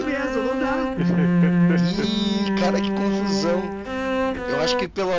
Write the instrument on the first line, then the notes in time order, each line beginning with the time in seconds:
cello
0.00 C4
0.96 F3
1.93 G3
3.85 C4
4.37 B3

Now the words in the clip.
confusão. mesmo, não dá. Ih, cara, que confusão. Eu acho que pela